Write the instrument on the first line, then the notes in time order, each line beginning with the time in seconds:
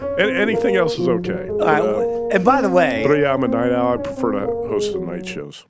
tuba
0.00 C#4
0.22 C4
0.51 A#3
0.97 F3
1.25 F#3
1.47 G#3
1.95 A#3
2.46 C4
2.95 C#4
3.44 C4
3.95 C#4
4.16 C4
4.44 A#3
4.67 G#3
4.91 F#3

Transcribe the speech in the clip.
And anything else is okay. Right. But, uh, and by the way, but yeah, I'm a night owl. I prefer to host the night shows.